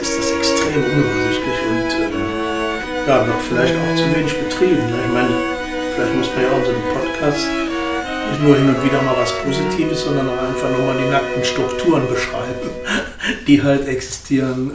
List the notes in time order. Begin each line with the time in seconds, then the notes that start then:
0.00 C#4 E4 A#4 C#5
0.69 D#4 F#4 B4 F#5
1.41 E4 G#5
2.10 A3 C#5 F#5
2.80 B3 D#4 B4
3.50 E3 E4 G#5
4.20 B3 D#4 F#5
4.87 E4 C#5
5.57 D#4 B4
5.93 C#4 E4
6.29 D#4 F#4
6.64 B3 D#4
6.98 E4 G#5
7.33 C#4 E5
7.67 A#3 C#5 F#5
8.02 C4 D#4 D#5
8.39 C#4 G#4 E5
8.75 B3 C#5
9.07 A#3 F#4
9.45 F#3 A#4
9.78 B3 B4 D#5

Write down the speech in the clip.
ist das extrem unübersichtlich und äh, ja, wird vielleicht auch zu wenig betrieben. Ne? Ich meine, vielleicht muss man ja auch in so einem Podcast nicht nur hin und wieder mal was Positives, sondern auch einfach nur mal die nackten Strukturen beschreiben, die halt existieren,